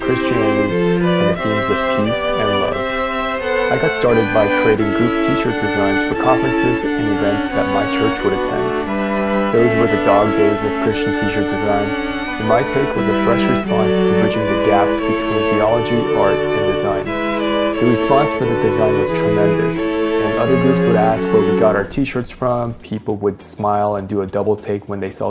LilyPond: <<
  \new Staff \with { instrumentName = "violin" } { \time 4/4 \tempo 4 = 88 c''4. d''8 e''4 d''4 | e''4 fis''4 g''4 e''4 | fis''4 a''4 fis''2~ | fis''4 e''2. |
fis''2. e''4 | d''2 cis''4 d''4~ | d''4 e''8 d''8 cis''4 b'4~ | b'4 cis''2 a'4 | }
  \new Staff \with { instrumentName = "violin" } { \time 4/4 g'4 a'8 b'8 c''4 d''4 | c''2 b'4 a'4~ | a'2. cis''4 | fis'4 b'4 a'2~ |
a'2 b'2 | a'4 b'4 a'2~ | a'4 b'4 a'2 | gis'4 a'4 gis'4 fis'4 | }
  \new Staff \with { instrumentName = "viola" } { \time 4/4 e'4 f'4 g'2~ | g'4 a'4 d'4 e'4 | d'4 e'4 d'4 cis'4 | d'2 cis'8 d'8 e'8 cis'8 |
d'2. e'4 | fis'4 e'2 fis'4~ | fis'4 e'2 fis'4 | e'2 cis'2 | }
  \new Staff \with { instrumentName = "cello" } { \time 4/4 c'4 f4 c'4 b4 | c'4 b8 a8 b4 cis'4 | d'4 cis'4 d'8 cis'8 b8 ais8 | b8 a8 g4 a8 b8 cis'8 a8 |
d'4 cis'4 b8 a8 g4 | fis4 gis4 a4 d4~ | d4 gis4 a4 d4 | e4 a4 f4 fis4 | }
>>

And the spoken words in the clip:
Christianity and the themes of peace and love. I got started by creating group t shirt designs for conferences and events that my church would attend. Those were the dog days of Christian t shirt design, and my take was a fresh response to bridging the gap between theology, art, and design. The response for the design was tremendous, and other groups would ask where we got our t shirts from, people would smile and do a double take when they saw